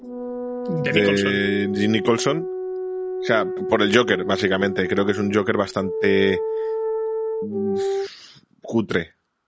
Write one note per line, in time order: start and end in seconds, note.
0.00 1.15 B3
1.15 5.77 F#4
5.77 7.50 A4
7.50 8.07 G4